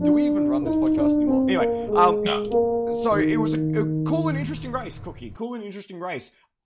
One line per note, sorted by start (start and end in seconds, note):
0.00 0.62 D4
0.65 0.96 D#4
0.96 1.26 D4
1.26 1.57 C4
1.57 1.87 A#3
1.87 2.49 G#3
2.50 3.11 A#3
3.11 4.35 D#3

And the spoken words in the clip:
Do we even run this podcast anymore? Anyway, um, No. so it was a, a cool and interesting race, Cookie. Cool and interesting race.